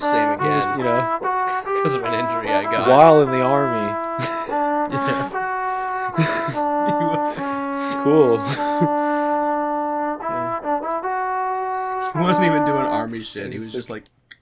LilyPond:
\new Staff \with { instrumentName = "trombone" } { \time 4/4 \tempo 4 = 147 d'4 fis'4 e'4 fis'4 | g'4 e'4 d'8 e'8 fis'4 | e'2. d'4 | cis'4 fis'2 e'4 |
d'2 cis'2~ | cis'4 d'2.~ | d'4 e'4 d'8 e'8 fis'4~ | fis'4.~ fis'16 e'16 d'2 | }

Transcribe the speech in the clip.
same again you know, because of an injury I got. while in the army, Yeah. cool. yeah. He wasn't even doing army shit. He was just like